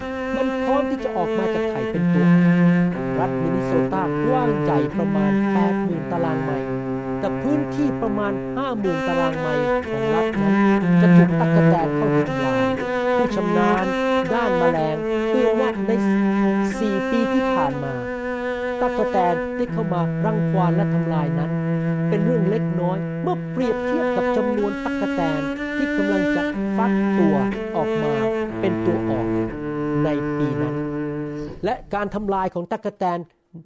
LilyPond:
\new Staff \with { instrumentName = "cello" } { \time 4/4 \tempo 4 = 61 c'4 a4 f4 c4 | d4 g4 c2~ | c4 c'8 b8 a8 g8 f8 e8 | d8 c'8 b8 gis8 c'8 b8 a4 |
g4 c'4 b2 | e1 | b4 cis'4 d'4 g4 | a4 a,4 d2 | }